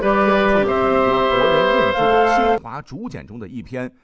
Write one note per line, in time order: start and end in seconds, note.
0.00 0.66 G3
0.00 1.94 G4
0.00 0.65 B4
0.00 0.66 D5
0.66 1.28 C4
0.66 2.58 C5
0.66 1.93 E5
1.28 1.93 B3
1.93 2.58 A3
1.93 2.58 A4
1.93 2.57 F5